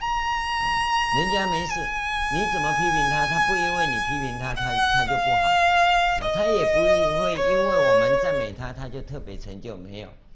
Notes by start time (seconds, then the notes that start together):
0.00 A#5
1.69 G#5
4.56 F#5
5.07 F5
6.21 D#5
7.36 C#5